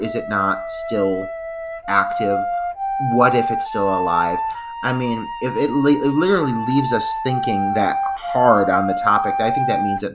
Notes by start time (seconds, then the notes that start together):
0.00 E5
1.82 F5
2.74 G5
3.64 A5
4.54 A#5
6.39 A5
7.27 G5
8.21 F5
9.09 G5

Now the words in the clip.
is it not still active? What if it's still alive? I mean, if it, li- it literally leaves us thinking that hard on the topic, I think that means that